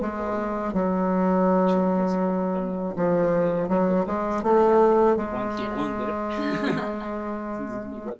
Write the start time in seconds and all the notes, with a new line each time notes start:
0.00 G#3
0.73 F#3
2.95 F3
3.68 F#3
4.06 G#3
4.42 A3
5.16 G#3